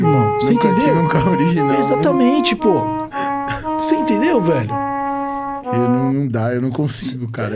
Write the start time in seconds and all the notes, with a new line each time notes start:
0.01 G#4
0.52 A#4
1.53 G#4
2.04 F4
2.56 D#4
3.08 C#4
3.61 D#4
4.64 C#4
5.62 B3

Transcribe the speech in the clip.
irmão. Você Nunca entendeu? tive um carro original. Exatamente, pô. Você entendeu, velho? Que não, não dá, eu não consigo, cara.